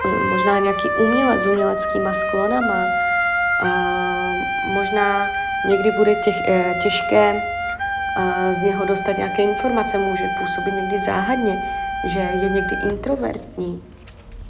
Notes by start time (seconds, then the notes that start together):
0.00 C5
0.52 D5
1.58 D#5
2.60 F5
3.64 G5
5.70 F5
7.78 G5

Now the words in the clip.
možná nějaký umělec s uměleckýma sklonama, možná Někdy bude těch, eh, těžké eh, z něho dostat nějaké informace, může působit někdy záhadně, že je někdy introvertní.